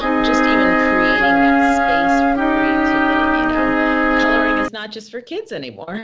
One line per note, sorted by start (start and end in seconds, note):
0.00 1.17 C4
0.00 1.18 D#4
0.00 2.35 G#4
0.00 1.18 D#5
1.17 3.52 C#4
1.17 2.35 C#4
1.17 2.38 F5
2.35 4.68 D#4
2.35 3.53 G4
2.35 4.68 D#5
3.54 4.68 C4
3.54 4.68 G#4